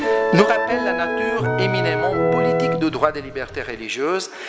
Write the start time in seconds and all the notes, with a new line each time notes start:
0.00 A3 E4 C#5 A5
0.68 B3 B4 G#5
1.05 A4
1.38 B2 D#4 F#5
1.74 G#4
2.11 E3 B3 E5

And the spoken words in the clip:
nous rappellent la nature éminemment politique du droit des libertés religieuses,